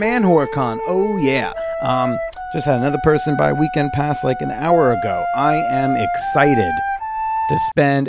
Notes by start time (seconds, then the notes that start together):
0.00 A4
1.53 E5
2.33 F#5
4.65 F5
6.20 G5
6.99 A5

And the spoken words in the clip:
ManwhoreCon. Oh, yeah. Um, just had another person buy weekend pass like an hour ago. I am excited to spend